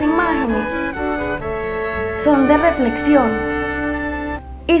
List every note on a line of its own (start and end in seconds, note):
0.00 0.48 A3
0.00 0.47 E4
0.00 0.46 C#5
0.00 0.47 A5
0.48 0.69 B3
0.48 0.70 D4
0.48 0.94 B4
0.48 0.92 G#5
0.69 0.92 C#4
0.69 0.93 E4
0.92 1.39 D4
0.92 1.16 F#4
0.92 1.17 A4
0.92 1.38 F#5
1.16 1.39 G#4
1.16 1.40 B4
1.39 2.31 A3
1.39 2.78 A4
1.39 2.31 C#5
1.39 2.32 E5
2.31 3.21 D4
2.31 2.77 D5
2.31 3.93 F#5
2.78 4.39 D4
2.78 4.39 A4
3.21 3.67 D3
3.72 4.39 D4
3.93 4.39 A5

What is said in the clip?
imágenes son de reflexión. Y